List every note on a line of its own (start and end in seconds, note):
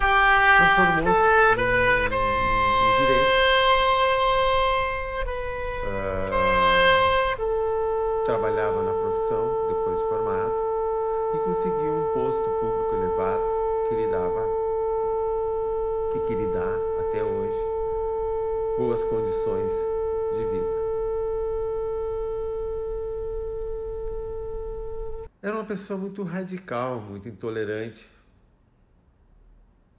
0.00 1.01 G4
1.05 1.56 A4
1.56 2.09 B4
2.11 5.25 C5
5.25 6.30 B4
6.30 7.35 C5
7.38 25.27 A4